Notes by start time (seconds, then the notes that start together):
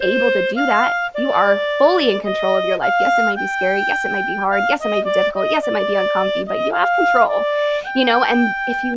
0.00 C5
0.55 F5
1.14 D5
2.23 D#5
2.80 F5
3.35 G5
4.49 F5
4.79 D#5
5.03 D5
5.33 D#5
5.61 D5
6.46 D#5
6.71 F5
7.27 D5
7.83 G5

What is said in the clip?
able to do that you are fully in control of your life. Yes, it might be scary. Yes, it might be hard. Yes, it might be difficult. Yes, it might be uncomfy, but you have control, you know? And if you